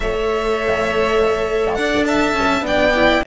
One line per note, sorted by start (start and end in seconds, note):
0.00 1.76 A3
0.00 2.61 A4
0.00 1.77 C#5
0.00 1.74 E5
1.74 2.33 D4
1.74 2.07 D5
1.74 2.03 F#5
2.06 2.66 E5
2.06 2.65 A5
2.33 2.61 C#4
2.61 3.20 B3
2.61 2.91 D4
2.61 3.23 D5
2.61 3.23 G5
2.95 3.23 E4